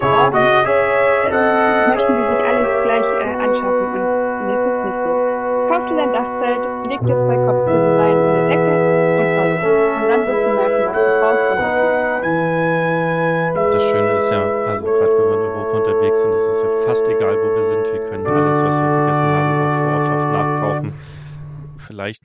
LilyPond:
<<
  \new Staff \with { instrumentName = "trumpet" } { \time 4/4 \tempo 4 = 92 cis''8 dis''8 e''4 fis''4 e''4~ | e''4 dis''2.~ | dis''2.~ dis''8. e''16~ | e''1~ |
e''8. fis''2 gis''4~ gis''16~ | gis''8. e''2 cis''4~ cis''16~ | cis''1 | d''1 | }
  \new Staff \with { instrumentName = "horn" } { \time 4/4 gis'8 fis'8 cis''4 dis''4 cis''4~ | cis''4 b'2.~ | b'2~ b'8. fis'4 gis'16~ | gis'2~ gis'8. a'4 b'16~ |
b'8. cis''4 b'2~ b'16~ | b'2~ b'8. a'4~ a'16~ | a'1~ | a'1 | }
  \new Staff \with { instrumentName = "trombone" } { \time 4/4 e'8 fis'8 gis'4 a'4 gis'4 | g'4 fis'2.~ | fis'2~ fis'8. b4~ b16~ | b2~ b8. cis'4 e'16~ |
e'4.~ e'16 dis'4 e'4~ e'16~ | e'1~ | e'1 | fis'1 | }
  \new Staff \with { instrumentName = "tuba" } { \time 4/4 cis4 cis'4 c'4 cis'8 b8 | ais4 b2.~ | b2~ b8. b,4 e16~ | e2~ e8. a4 gis16~ |
gis8. a4 b4 e4~ e16~ | e8. gis2 a4~ a16~ | a1 | d1 | }
>>